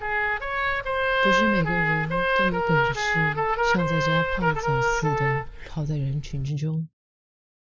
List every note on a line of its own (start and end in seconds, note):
0.00 0.40 G#4
0.40 0.82 C#5
0.84 1.64 C5
1.64 2.06 G#4
2.10 2.52 C5
2.52 2.94 A#4
2.95 3.35 G#4
3.35 3.56 A4
3.57 3.77 A#4
3.77 4.40 C5
4.41 4.52 A#4
4.55 4.62 A4
4.62 5.02 A#4
5.02 5.45 A4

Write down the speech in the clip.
不是每个人都有本事像在家泡澡似的泡在人群之中。